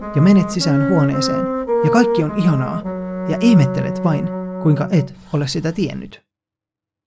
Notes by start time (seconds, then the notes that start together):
0.00 G#3
0.58 C#4
1.11 C4
1.66 A#3
2.26 G#3
2.83 F#3